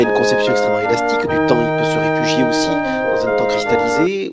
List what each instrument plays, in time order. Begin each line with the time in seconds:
0.00 tuba G#3, trombone D#4, horn C5, trumpet G#5
0.45 trumpet F5
0.82 tuba A#3, trombone D4, horn A#4
1.27 tuba D#3, trombone D#4, trumpet G5
2.41 tuba D#4
2.65 tuba D4
2.83 tuba C4, horn C5
3.04 tuba A#3
3.25 tuba G#3, trumpet F5
3.64 tuba A#3, trombone D4, horn A#4
3.91 horn G#4